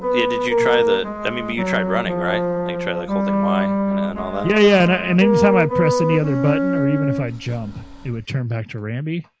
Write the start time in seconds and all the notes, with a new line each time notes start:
0.00 B3
0.48 A#3
1.03 G#3
1.56 F#3
2.05 F3
3.07 G3
4.14 G#3
5.18 A#3
5.68 B3
6.21 C#4